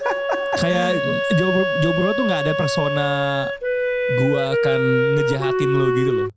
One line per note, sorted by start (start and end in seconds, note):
0.00 3.58 C#5
3.61 4.49 B4
4.49 5.38 A#4
5.39 6.28 F#4